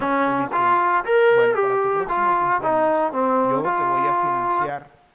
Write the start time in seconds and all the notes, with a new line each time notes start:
0.00 C#4
0.52 F4
1.05 A#4
1.54 G4
2.09 F4
2.63 D#4
3.12 C4
3.64 F4